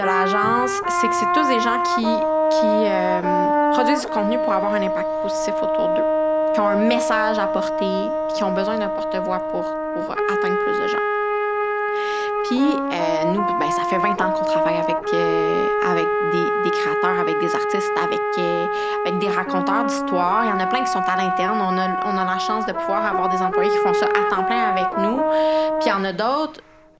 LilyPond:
\new Staff \with { instrumentName = "trombone" } { \time 4/4 \tempo 4 = 74 g'4 f'4. dis'4. | d'4 dis'2.~ | dis'1~ | dis'8 gis'2. cis'8 |
dis'8 f'4 dis'4 gis'4.~ | gis'1 | cis'4 fis'2. | e'8 fis'8 gis'4 fis'8. e'16 dis'4 | }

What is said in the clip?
l'agence, c'est que c'est tous des gens qui euh, produisent du contenu pour avoir un impact positif autour d'eux, qui ont un message à porter, qui ont besoin d'un porte-voix pour atteindre plus de gens. Puis, euh, nous, ben, ça fait 20 ans qu'on travaille avec, euh, avec des, créateurs, avec des artistes, avec, euh, avec des raconteurs d'histoires. Il y en a plein qui sont à l'interne. On a, on a la chance de pouvoir avoir des employés qui font ça à temps plein avec nous. Puis, il y en a d'autres,